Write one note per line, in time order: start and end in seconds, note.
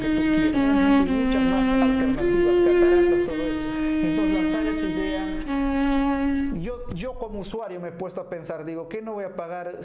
0.00 0.53 D#4
0.53 1.06 C#4
1.06 2.15 C4
2.19 3.28 F4
3.29 5.45 D#4
5.45 6.55 C#4